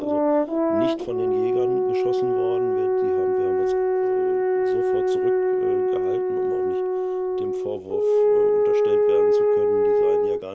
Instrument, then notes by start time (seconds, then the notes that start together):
horn
0.00 D4
0.47 E4
0.99 F#4
7.89 G#4